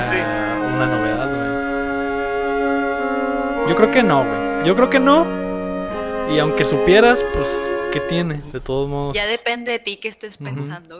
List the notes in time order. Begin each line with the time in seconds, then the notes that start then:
0.00 G#3 D#4 C5 G#5
0.59 F#5
1.17 C#3 C#4 G#4 F5
2.39 C#4
2.97 C4
3.55 A#3 A#4
4.13 G#3
4.73 F#3 D#5
5.88 G#3 C4 G#4
7.06 C#3 F4 C#5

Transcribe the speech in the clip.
sea una novedad, güey. Yo creo que no, güey. Yo creo que no. Y aunque supieras, pues, ¿qué tiene? De todos modos. Ya depende de ti que estés pensando.